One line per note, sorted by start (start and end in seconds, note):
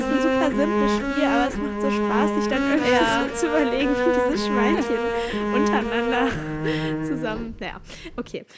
0.00 0.50 C4
0.52 1.00 G#3
1.00 1.51 C#4
1.54 2.52 G#3
2.52 2.78 C#4
2.78 3.03 B3
3.08 3.28 C#4
3.28 3.79 A#3
3.82 4.32 B3
4.34 4.78 G#3
4.78 5.28 A#3
5.32 5.81 G#3
5.81 6.32 A#3
6.34 7.35 D#3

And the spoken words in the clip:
ist ein mhm. super simples Spiel, aber es macht so Spaß, sich dann irgendwie ja. so zu überlegen, wie diese Schweinchen untereinander zusammen. Naja, okay.